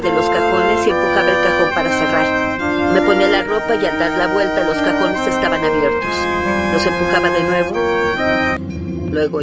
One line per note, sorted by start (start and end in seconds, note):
0.00 0.85 A3
0.00 1.72 F4
0.00 0.88 C5
0.00 0.88 F5
0.85 1.71 B3
0.85 1.71 D5
0.85 2.58 G5
1.71 2.59 C4
1.71 2.57 D#4
1.71 3.00 C5
2.57 3.44 D4
2.57 3.43 F4
2.57 3.44 F5
3.01 5.13 A#4
3.45 4.73 D#4
3.45 6.02 D#4
3.45 6.00 G5
4.73 5.15 D4
5.13 5.58 C4
5.13 7.71 C5
5.60 6.01 A#3
6.00 6.42 G#3
6.00 8.14 F4
6.00 7.72 G#5
6.42 6.85 G3
6.87 7.72 F3
7.72 8.15 A#3
7.72 8.16 C#5
7.72 8.57 G5
8.14 8.57 C4
8.14 8.57 D#4
8.14 8.57 D#5